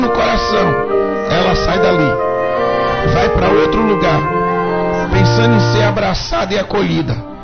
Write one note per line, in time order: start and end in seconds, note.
0.00 0.46 A#3
0.00 0.86 F4
0.00 1.73 A#4
0.00 0.85 D5
0.48 0.89 G#3
0.86 1.73 G3
0.86 1.70 G4
0.86 1.74 D#5
1.70 2.54 A3
1.70 2.97 F4
1.70 3.01 C5
1.70 2.17 F5
2.18 2.59 D#5
2.54 3.39 A#3
2.54 3.42 D5
3.00 3.20 G4
3.00 4.26 A#4
3.20 3.42 G#4
3.41 4.26 D#3
3.41 4.23 G4
3.41 5.11 C5
4.23 5.11 F3
4.23 4.65 F4
4.23 5.10 A4
4.66 5.09 D#4
5.10 5.95 A#2
5.10 5.98 D4
5.10 5.94 F4
5.10 5.96 A#4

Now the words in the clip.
no coração, ela sai dali vai para outro lugar, pensando em ser abraçada e acolhida.